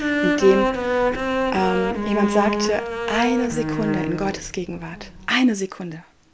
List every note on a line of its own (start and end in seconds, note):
0.00 0.39 D4
0.39 0.74 C4
0.74 1.13 B3
1.15 1.54 C4
1.56 1.94 A#3
1.94 2.72 G#3
2.72 3.50 A#3
3.50 4.28 D#3